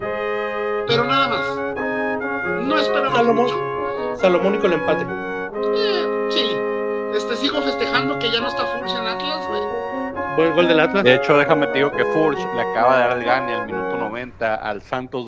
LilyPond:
<<
  \new Staff \with { instrumentName = "trumpet" } { \time 4/4 \tempo 4 = 136 dis''2 f''4. fis''8 | gis''4 f''4 dis''4 cis''4~ | cis''4. f''8 fis''8 gis''4 fis''8~ | fis''8 dis''2.~ dis''8~ |
dis''4 f''2 gis''4 | ais''2. gis''4~ | gis''8 fis''8 f''4 fis''4 gis''4 | ais''4 gis''2 fis''4 | }
  \new Staff \with { instrumentName = "horn" } { \time 4/4 c''2 cis''4 gis'4~ | gis'4. cis''8 c''4 gis'4~ | gis'4. ais'4 b'4 ais'8~ | ais'8 gis'2.~ gis'8~ |
gis'2. cis''4~ | cis''1 | dis''4 cis''2 b'4 | ais'4 dis''4 cis''8 b'8 ais'4 | }
  \new Staff \with { instrumentName = "trombone" } { \time 4/4 gis'2. cis'4 | dis'4 cis'8 gis'4 fis'8 f'4~ | f'4 dis'8 cis'2~ cis'8~ | cis'8 c'2.~ c'8~ |
c'4 cis'2 f'4 | fis'2. f'4 | dis'4 gis'4 cis'8 dis'8 f'4 | fis'2 f'4 cis'4 | }
  \new Staff \with { instrumentName = "tuba" } { \time 4/4 gis2 cis4 cis'4 | c'4 cis'8 f8 gis4 cis4~ | cis8 cis'8 b8 ais8 gis8 fis8 f8 fis8~ | fis8 gis2.~ gis8~ |
gis4 cis'4 cis4 cis'4 | fis4. gis8 ais8 c'8 cis'4 | c'4 cis'4 ais4 gis4 | fis4 b4 cis'4 fis4 | }
>>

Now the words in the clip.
pero nada más. No esperaba mucho. Salomónico el empate. Eh, Sí. Este, sigo festejando que ya no está Furch en Atlas, güey. Buen gol del Atlas. De hecho, déjame te digo que Furch le acaba de dar el gane al minuto 90 al Santos